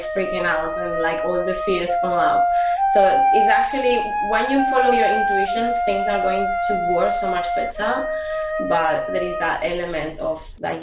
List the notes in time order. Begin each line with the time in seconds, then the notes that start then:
0.00 D#5
1.86 F5
2.75 G5
3.66 G#5
4.57 G5
5.46 F5
7.74 D#5